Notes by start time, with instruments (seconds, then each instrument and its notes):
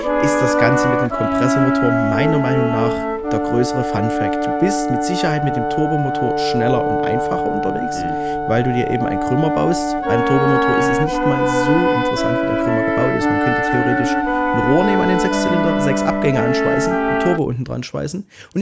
0.00 bassoon B3, clarinet D4, oboe G#4, flute D5
0.55 oboe F#4
1.08 clarinet C#4, bassoon C#4, oboe E4, flute E5
2.12 bassoon A3, oboe A4
3.17 clarinet D4, bassoon D4, flute F#5
5.32 bassoon D3
8.97 bassoon D4
10.01 bassoon A#3, clarinet C#4, oboe C#5
11.06 bassoon B3, clarinet D4, oboe B4
12.11 bassoon C#4, clarinet E4, flute E5
12.66 oboe A4
13.18 clarinet D4, bassoon D4, flute F#5
13.70 bassoon C#4
14.23 bassoon B3, oboe B4
14.77 bassoon A3
15.29 bassoon G3, flute E5
16.32 bassoon A3, clarinet C#4, oboe A4
16.89 oboe G4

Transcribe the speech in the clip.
ist das Ganze mit dem Kompressormotor meiner Meinung nach der größere Fun Fact. Du bist mit Sicherheit mit dem Turbomotor schneller und einfacher unterwegs, Mhm. weil du dir eben einen Krümmer baust. Beim Turbomotor ist es nicht mal so interessant, wie der Krümmer gebaut ist. Man könnte theoretisch ein Rohr nehmen an den Sechszylinder, sechs Abgänge anschweißen, ein Turbo unten dran schweißen und